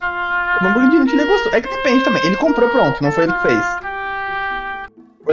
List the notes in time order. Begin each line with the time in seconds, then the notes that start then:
0.00 F4
1.05 A#4
1.64 C5
2.45 A#4
3.04 A4
3.26 F4
3.82 G4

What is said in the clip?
O hambúrguer de lentilha é gostoso. É que depende também. Ele comprou pronto, não foi ele que fez. Ou